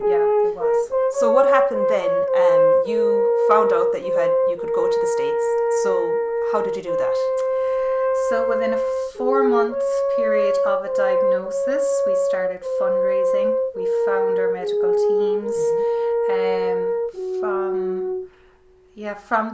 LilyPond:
\new Staff \with { instrumentName = "horn" } { \time 4/4 \tempo 4 = 105 gis'4 ais'8 c''8 cis''4 c''8 cis''8 | c''4 ais'2 c''4 | ais'1 | c''1 |
gis'4 cis''2 c''4 | cis''2 c''2 | ais'4. gis'4. ais'4~ | ais'2 fis'2 | }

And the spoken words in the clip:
Yeah, it was. So what happened then? Um, you found out that you had you could go to the states. So how did you do that? So within a four month period of a diagnosis, we started fundraising. We found our medical teams. Mm-hmm. Um, from yeah, from